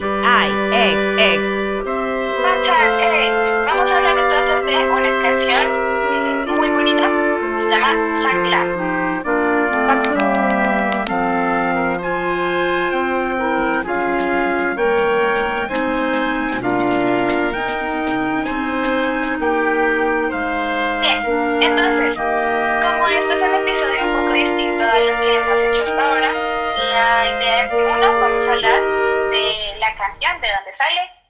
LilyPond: <<
  \new Staff \with { instrumentName = "trumpet" } { \time 4/4 \tempo 4 = 65 d''2 e''4 f''4 | g''8 f''8 e''2 d''4 | c''2 d''4 e''4 | f''4 gis''4 g''4 f''4 |
g''4 gis''4 f''4 g''4 | gis''4 g''4 f''2 | dis''2 f''2 | g''8 f''2~ f''8 dis''4 | }
  \new Staff \with { instrumentName = "oboe" } { \time 4/4 b'2 c''2 | d''4 c''4 ais'4 a'4~ | a'4. g'8 f'4 g'4 | a'8. ais'16 c''4. ais'8 gis'4 |
cis''4 c''4 ais'2 | c''4 g'4 c''4 ais'8 gis'8 | g'4 ais'2 d''4 | dis''2 d''4 ais'4 | }
  \new Staff \with { instrumentName = "clarinet" } { \time 4/4 g'2. a'4 | g'2. f'4~ | f'8 e'8 f'8 dis'8 d'8 c'8 ais4 | c'4 f'4. e'8 f'4 |
ais'4 dis'4 f'4 dis'4~ | dis'2. d'4 | ais4 g'4 f'4 ais'4~ | ais'4 c''4 ais'8 gis'8 g'4 | }
  \new Staff \with { instrumentName = "bassoon" } { \time 4/4 g2 c'8 b8 a4 | b4 c'4. cis'8 d'4 | a4 f4 ais8 a8 g4 | f2 c'4 cis'4 |
ais4 c'4 d'4 dis'4 | c'4 ais4 gis4 ais4 | dis4 dis'4 d'4 ais4 | dis'4 gis4 ais4 dis4 | }
>>